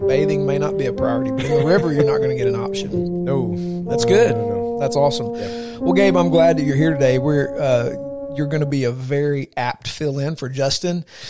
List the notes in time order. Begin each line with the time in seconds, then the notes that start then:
0.00 G3
0.96 C4
1.48 A#3
1.94 A3
2.39 G3
2.92 F3
3.86 A#3
5.79 C4
6.78 C#4